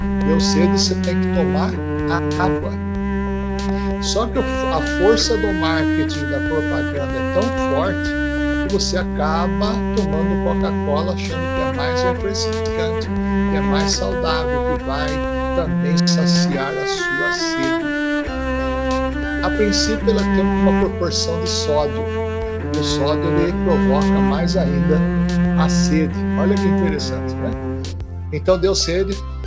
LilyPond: \new Staff \with { instrumentName = "cello" } { \time 4/4 \tempo 4 = 69 g4 fis4 d4 g4~ | g4 c'8 d'8 dis'4 d'4 | c'4 d'4 g2~ | g4 c'8 b8 a4 g4 |
b4 c'4 f4 g'8 f'8 | e'8 d'8 c'4 d'4 g4 | a2 d4 g4 | f2 g4 c4 | }